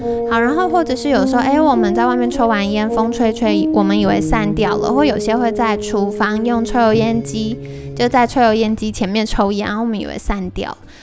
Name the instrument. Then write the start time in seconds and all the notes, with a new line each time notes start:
tuba
0.00 A#3
1.13 C4
1.74 F4
2.30 C#4
2.87 A#3
3.44 D#4
4.03 D#3
4.57 G#3
6.92 C#3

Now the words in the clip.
好，然后或者是有时候，哎，我们在外面抽完烟，风吹吹，我们以为散掉了，或有些会在厨房用抽油烟机，就在抽油烟机前面抽烟，然后我们以为散掉，